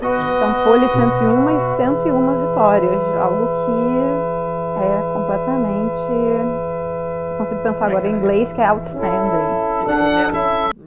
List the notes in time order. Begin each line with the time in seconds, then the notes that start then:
0.00 B3 F#4 B4 D#5
0.93 B2
1.33 E5
1.79 E3 G#4
8.93 C#4 E4 A4
9.86 D4 F#5
10.32 C#4 E4 E5